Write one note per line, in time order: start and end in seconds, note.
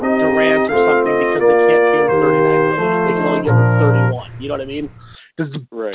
0.00 0.69 C4
0.00 0.70 D#4
0.00 0.71 G4
0.00 0.68 D#5
0.68 1.39 A3
0.68 1.38 C4
0.68 2.08 F4
0.68 1.02 F5
1.04 1.39 D#5
1.38 2.74 A#3
1.38 2.08 A#3
1.38 2.08 D5
2.08 2.77 D#3
2.08 2.77 G4
2.08 3.46 C5
2.74 3.46 F3
2.74 3.43 A3
2.74 3.13 F4
3.13 3.45 D#4
3.45 4.15 A#2
3.45 4.15 F3
3.45 4.14 D4
3.45 4.15 A#4